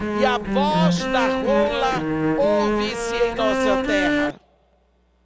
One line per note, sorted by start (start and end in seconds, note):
0.00 0.45 G#3
0.46 0.70 G3
0.73 0.97 F3
0.98 1.45 C4
1.45 1.66 G#3
1.66 1.90 A#3
1.94 2.41 D#3
2.41 2.89 G#3
2.89 3.37 A#3
3.37 3.84 C4
3.84 4.30 D4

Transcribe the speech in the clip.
e a voz da rola ouve-se em nossa terra.